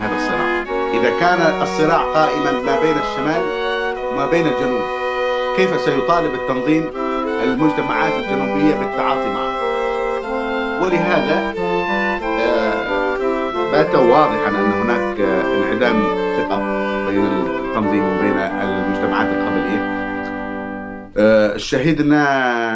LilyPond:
<<
  \new Staff \with { instrumentName = "oboe" } { \time 4/4 \tempo 4 = 91 gis'4 cis''2 dis''4 | e''4 fis''4 dis''2~ | dis''2~ dis''8 e''8 fis''8 g''8~ | g''4~ g''16 e''2~ e''16 f''8~ |
f''8 g''4 a''4 g''8 f''4 | e''4 d''2 c''4 | d''8 c''8 b'4 a'8 b'16 c''16 a'4 | g'1 | }
  \new Staff \with { instrumentName = "violin" } { \time 4/4 dis'8 f'8 fis'4 ais'4 b'4~ | b'4 cis''4 b'2~ | b'2~ b'8 g'8 a'8 b'8 | c''8 b'4 c''2~ c''8~ |
c''8 ais'4 a'8 b'8 c''4 g'8~ | g'8 c''4. b'4 g'4 | a'4 g'2 fis'4 | d'1 | }
  \new Staff \with { instrumentName = "saxophone" } { \time 4/4 b4 cis'4 fis'2 | gis'4 fis'2.~ | fis'2~ fis'8 e'4 d'8~ | d'8 g'2. c'8~ |
c'8 d'8 e'8 f'4 e'4 d'8 | e'8 f'16 g'16 a'4 g'8 f'8 e'4 | d'2 e'4 d'8 c'8 | b1 | }
  \new Staff \with { instrumentName = "bassoon" } { \time 4/4 gis4 ais4 fis4 b4 | ais8 gis8 ais4 b2~ | b2~ b8 c'4 b8 | a8 g4 c'4 ais4 a8~ |
a8 g4 f8 g8 a4 b8 | c'8 a8 f8 d8 g4 c4 | fis4 g4 c4 d4 | g,1 | }
>>